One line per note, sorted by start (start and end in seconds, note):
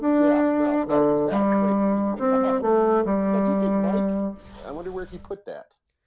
0.00 0.86 D4
0.87 1.30 D3
1.30 2.17 G3
2.18 2.61 C4
2.61 3.04 A3
3.05 4.34 G3